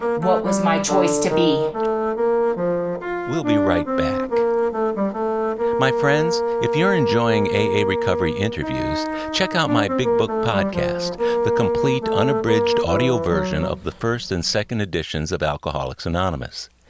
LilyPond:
\new Staff \with { instrumentName = "bassoon" } { \time 4/4 \tempo 4 = 140 ais8 a8 g4 d4 dis4 | a4 ais4 f4 f'4 | d'4 c'4 ais4 a8 g8 | a4 ais2.~ |
ais1 | dis'2~ dis'8 d'8 c'8 ais8 | a8 g8 f4 ais2 | a4 ais4 e4 fis4 | }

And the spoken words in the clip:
What was my choice to be? We'll be right back. My friends, if you're enjoying AA Recovery interviews, check out my Big Book podcast, the complete unabridged audio version of the first and second editions of Alcoholics Anonymous.